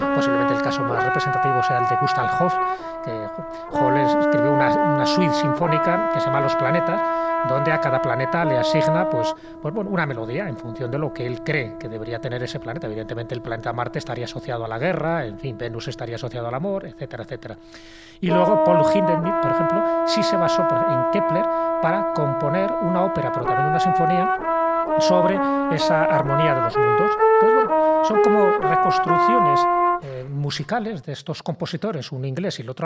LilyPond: \new Staff \with { instrumentName = "trombone" } { \time 4/4 \tempo 4 = 64 cis'4 fis'2 e'4 | d'2 e'2~ | e'4 dis'4 e'2~ | e'1~ |
e'2.~ e'8 dis'8~ | dis'8 e'2.~ e'8~ | e'4 fis'4 e'8 dis'8 cis'8 dis'8 | e'8 gis'8 a'8 dis'8 gis'8 fis'8 f'4 | }